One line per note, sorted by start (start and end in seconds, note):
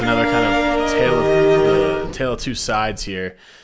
0.00 1.05 A#3
0.00 1.05 D4
0.00 2.08 A#4
0.00 0.76 F5
0.79 2.06 D#5
1.05 2.07 D#3
1.05 2.07 G4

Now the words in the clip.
another kind of tale of the tale of two sides here.